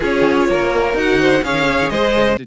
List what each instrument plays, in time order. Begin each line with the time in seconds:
0.00 cello C#4, viola F4, violin G#4 C#5
0.48 cello A#3, violin A#4
0.94 cello D#4, viola F#4, violin F#5
1.19 violin C5
1.43 cello C#4, viola G#4, violin C#5 F5
1.89 cello G#3, violin C5 D#5